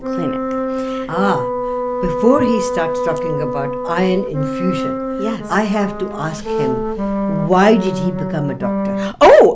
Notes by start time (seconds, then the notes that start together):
0.00 C4
1.08 B3
4.32 C4
5.37 G#3
6.43 A3
6.95 G3
7.51 F#3
8.59 G3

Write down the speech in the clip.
clinic. Ah, before he starts talking about iron infusion, Yes. I have to ask him, why did he become a doctor? Oh,